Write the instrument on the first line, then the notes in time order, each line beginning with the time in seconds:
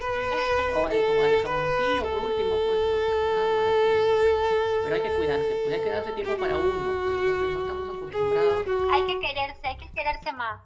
violin
0.00 B4
0.90 A4
1.45 B4
2.03 A4
6.24 G4
6.37 F#4
8.12 G#4
8.66 F#4